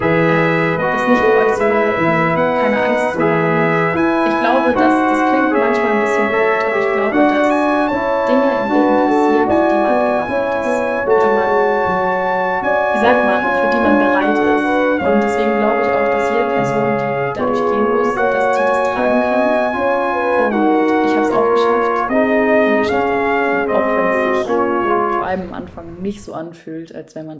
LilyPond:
<<
  \new Staff \with { instrumentName = "trumpet" } { \time 4/4 \tempo 4 = 76 e''4 dis''4 e''4 fis''4 | e''4 gis''4 fis''4 e''4~ | e''4 fis''8 gis''8 a''2 | gis''2 a''2 |
gis''2 fis''4 f''4~ | f''2 cis''4 fis''8 gis''8~ | gis''2 fis''4 cis''4 | dis''4 f''4 dis''4 cis''4 | }
  \new Staff \with { instrumentName = "horn" } { \time 4/4 b'1~ | b'2 c''4 cis''4~ | cis''4 d''4 cis''4 b'8 a'8 | d''4 cis''2. |
d''4 cis''4 a'8 b'8 cis''4~ | cis''2 gis'4 cis''4 | dis''4 cis''8 b'8 ais'2 | gis'2~ gis'8 fis'8 f'4 | }
  \new Staff \with { instrumentName = "trombone" } { \time 4/4 gis'4 fis'4 e'4. dis'8 | gis'4 e'4 fis'4 gis'4 | a'8 g'8 fis'4 e'4 fis'4~ | fis'4 e'4 fis'2~ |
fis'4 f'4 fis'4 gis'4~ | gis'2 f'4 fis'4~ | fis'4 f'4 fis'4 f'4 | dis'4 cis'4 c'4 cis'8 f'8 | }
  \new Staff \with { instrumentName = "tuba" } { \time 4/4 e4 b8 a8 gis8 e8 b4 | e4 e'4 dis'4 cis'4 | a4 d'4 cis'4 d'4 | e'8 b8 cis'8 b8 a8 gis8 fis4 |
cis'8 b8 cis'8 d'4. cis'4~ | cis'4 cis4 b4 ais4 | b4 cis'4 dis'4 ais4 | c'4 cis'4 gis4 ais8 gis8 | }
>>